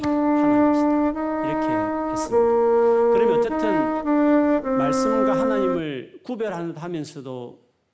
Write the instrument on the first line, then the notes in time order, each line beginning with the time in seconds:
bassoon
0.00 D4
1.13 D#4
2.30 A#3
3.48 D#4
4.04 D4
4.63 C4